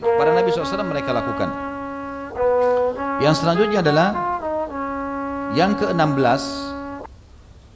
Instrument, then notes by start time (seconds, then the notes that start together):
trombone
0.02 A#3
0.58 C#4
2.36 B3
2.95 C#4
3.53 G#4
3.84 F#4
4.13 F4
4.41 D#4
4.68 C#4